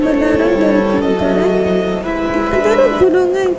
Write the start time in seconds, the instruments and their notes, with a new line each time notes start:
0.00 cello A3, viola E4, violin A4 C#5
0.54 cello G3
1.01 cello F#3, viola F#4, violin D#5
2.02 cello G#3, viola E4, violin B4 E5
2.56 viola D4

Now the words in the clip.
melarang dari kemungkaran di antara golongan